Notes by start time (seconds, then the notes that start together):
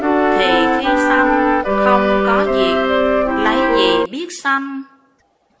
0.00 D4 F#4 A4 F#5
0.41 C4 E4
0.82 B3 D4 G4 G5
1.23 A4
1.64 G3 G4 B4 D5
2.45 C4 C5 E5
2.87 D5
3.25 E4 G4 C5
3.67 A#3